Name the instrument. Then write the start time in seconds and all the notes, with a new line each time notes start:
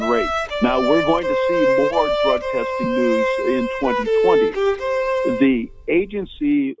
violin
0.00 E5
0.49 D5
1.22 C5
1.92 D5
2.40 C5
3.83 B4
4.05 A4
4.54 G4
4.79 C5